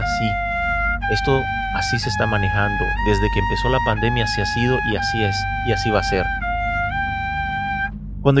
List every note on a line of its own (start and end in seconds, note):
0.00 0.98 F5
1.00 1.99 G5
2.01 2.96 G#5
2.96 3.95 A#5
3.95 4.94 G#5
4.95 6.41 G5
6.41 6.90 F5
6.90 7.89 G5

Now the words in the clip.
así. Esto así se está manejando. Desde que empezó la pandemia así ha sido y así es y así va a ser. Cuando